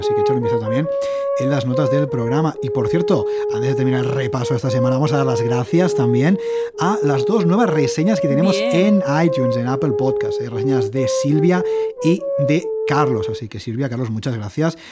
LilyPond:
\new Staff \with { instrumentName = "horn" } { \time 4/4 \tempo 4 = 143 gis'4 ais'8 c''8 cis''2 | c''4 ais'4 gis'2~ | gis'2~ gis'8 ais'8 c''4 | ais'4. gis'4. ais'4 |
gis'2 ais'4 cis''4~ | cis''2 c''4 gis'4~ | gis'4 g'4 c''4 g'8 a'8~ | a'8 b'8 cis''4 a'2 | }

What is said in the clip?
Así que echarlo un también en las notas del programa. Y por cierto, antes de terminar el repaso de esta semana, vamos a dar las gracias también a las dos nuevas reseñas que tenemos en iTunes, en Apple Podcasts. Hay reseñas de Silvia y de Carlos. Así que Silvia, Carlos, muchas gracias.